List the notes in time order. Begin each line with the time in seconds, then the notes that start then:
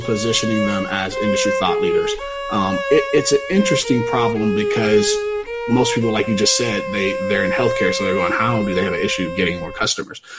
0.01 C#5
1.10 C5
1.66 G#4
2.18 C#5
3.54 C5
3.83 A#4
4.35 G#4
5.46 A#4
6.00 C5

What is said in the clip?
positioning them as industry thought leaders. Um, it, it's an interesting problem because most people, like you just said, they they're in healthcare, so they're going, how do they have an issue getting more customers?